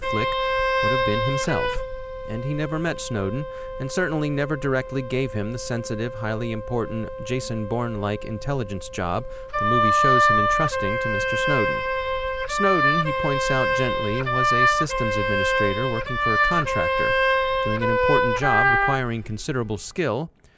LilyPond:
\new Staff \with { instrumentName = "oboe" } { \time 4/4 \tempo 4 = 101 c''2~ c''8 b'8 c''4~ | c''1~ | c''1~ | c''1 |
d''2 c''2~ | c''4 d''4 c''2 | d''4 c''2 d''4 | c''2 b'4 g'4 | }